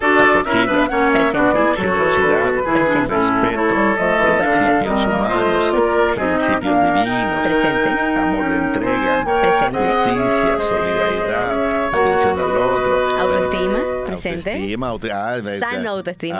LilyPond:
<<
  \new Staff \with { instrumentName = "flute" } { \time 4/4 \tempo 4 = 136 d''4 e''4 fis''8 e''8 d''4 | cis''4 b'2 a'4 | cis''4 dis''4 f''4 dis''4~ | dis''4 d''4 dis''4 f''4 |
g''1 | gis''4 g''4 fis''4 e''4 | dis''2 e''4 fis''4 | dis''1 | }
  \new Staff \with { instrumentName = "oboe" } { \time 4/4 a'4 ais'8 b'8 cis''4 fis'8 gis'8 | a'2 gis'4 e'4 | a'2. ais'4 | c''4 ais'4 gis'8 g'8 ais'4~ |
ais'1 | c''4 cis''4 dis''4 cis''4 | c''2 cis''2 | b'1 | }
  \new Staff \with { instrumentName = "clarinet" } { \time 4/4 fis'4 e'8 d'8 cis'4 d'8 e'8 | fis'2 e'8 d'8 cis'4 | e'4 a4 d'4 c'8 ais8 | f'2 dis'4 ais4 |
dis'1~ | dis'4 ais'4 gis'2~ | gis'2. fis'4~ | fis'1 | }
  \new Staff \with { instrumentName = "bassoon" } { \time 4/4 d'4 cis'8 b8 ais4 b4 | fis8 e8 d8 b,8 e4 a,4 | a8 g8 f8 e8 d4 g4 | a4 ais4 c'4 d'4 |
dis'4 dis4 dis'4 cis'4 | c'4 ais4 c'4 cis'4 | gis2 cis'4 ais4 | b1 | }
>>